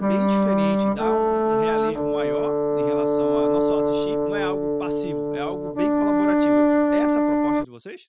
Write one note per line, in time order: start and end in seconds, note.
0.00 0.95 G3
0.97 1.92 A3
1.93 5.74 D3
5.74 7.65 D4